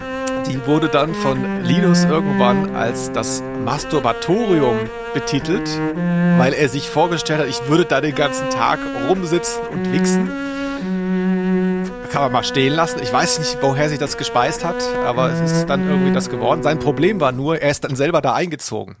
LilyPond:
\new Staff \with { instrumentName = "cello" } { \time 4/4 \tempo 4 = 111 c'4 ais4 gis8 g8 f4 | g4 c2 c'8 ais8 | a4 ais4 dis4 f4 | ais2. c'4 |
cis'4 ais4 fis4 cis'4 | fis2 b2~ | b2 ais4 b4 | e4 fis4 b,2 | }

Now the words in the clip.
Die wurde dann von Linus irgendwann als das Masturbatorium betitelt, weil er sich vorgestellt hat, ich würde da den ganzen Tag rumsitzen und wichsen kann man mal stehen lassen. Ich weiß nicht, woher sich das gespeist hat, aber es ist dann irgendwie das geworden. Sein Problem war nur, er ist dann selber da eingezogen.